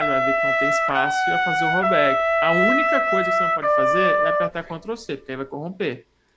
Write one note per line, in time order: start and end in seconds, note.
0.00 0.90 E5
0.93 1.82 F#5
1.82 3.61 E5
3.61 4.51 D5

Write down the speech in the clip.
ele vai ver que não tem espaço e vai fazer o rollback. A única coisa que você não pode fazer é apertar Ctrl C, porque aí vai corromper.